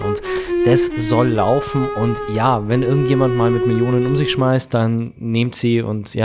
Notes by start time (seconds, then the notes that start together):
0.00 G#4
0.22 F#4
0.47 F4
0.90 D#4
1.35 G#4
2.70 F#4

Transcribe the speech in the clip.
Und das soll laufen. Und ja, wenn irgendjemand mal mit Millionen um sich schmeißt, dann nehmt sie und ihr